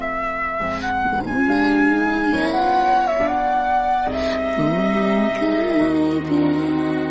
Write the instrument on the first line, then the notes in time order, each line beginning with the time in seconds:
flute
0.00 E5
0.80 F#5
1.26 G#5
2.50 F#5
3.07 E5
3.27 F#5
4.12 E5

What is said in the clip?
不能如愿，不能改变，